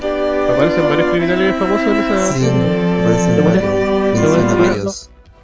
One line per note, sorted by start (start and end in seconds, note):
0.00 1.17 B3
0.00 1.18 D4
0.00 0.59 G4
0.00 1.19 D5
0.59 1.18 F4
1.17 2.37 C4
1.17 3.58 C4
1.17 2.38 E4
1.17 2.39 E5
2.39 3.60 F3
2.39 3.59 A4
2.39 4.75 D5
3.60 4.75 G3
3.60 4.75 B3
3.60 4.16 G4
4.16 4.75 F4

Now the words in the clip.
Aparecen varios criminales famosos en esa Sí, serie. aparecen varios, menciona estoy varios.